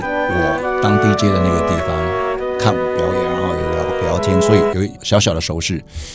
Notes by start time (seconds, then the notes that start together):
0.00 B3 D4 B4 G5
0.29 E4 C#5
0.59 F#4 D5 F#5
0.88 A3
1.17 G#3 B3 E5
1.77 A#3 F#4 C#5
2.38 B3 B4 D#5
3.60 A#3
4.15 G#3 G#4 E5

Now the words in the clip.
我当 DJ 的那个地方 看我表演，然后有聊聊天，所以有小小的熟识，